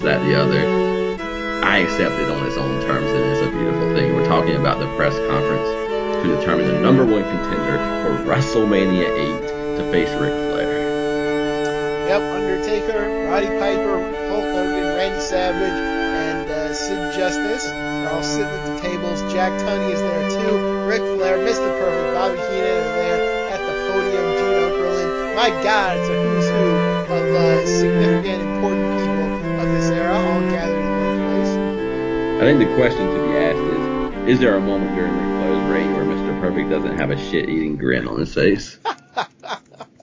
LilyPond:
<<
  \new Staff \with { instrumentName = "violin" } { \time 4/4 \tempo 4 = 51 cis''4 e''4 cis''4 b'4 | cis''4 d''4 e''4 cis''4 | fis''2. e''4 | fis''4 g''4 fis''2 |
d''2 e''4 f''4 | g''8 f''8 e''4 d''4 c''8 a'8 | b'4 c''4 b'8 a'4.~ | a'4 g'2. | }
  \new Staff \with { instrumentName = "violin" } { \time 4/4 a'4 b'4. a'8 gis'4 | a'2 b'4 a'4~ | a'1~ | a'1 |
b'2 c''2 | d''4. c''4 b'8 c''4 | g'1 | fis'4 d'2. | }
  \new Staff \with { instrumentName = "viola" } { \time 4/4 fis'4 e'2.~ | e'4 fis'4 e'2 | d'2. cis'4 | d'4 e'4 d'2~ |
d'4 g'2 a'4 | g'4. a'16 ais'16 a'4 g'8 f'16 e'16 | d'4 e'4 d'4 e'4 | d'8 c'8 ais2. | }
  \new Staff \with { instrumentName = "cello" } { \time 4/4 fis4 gis4 a4 e4 | a4 gis8 fis8 gis4 a4 | d2. a4 | d'4 cis'4 d'4 d4 |
g2 c'8 b8 a4 | b4 c'4 f4 e8 f8 | g4 e8 fis8 g4 c4 | d4 g2. | }
>>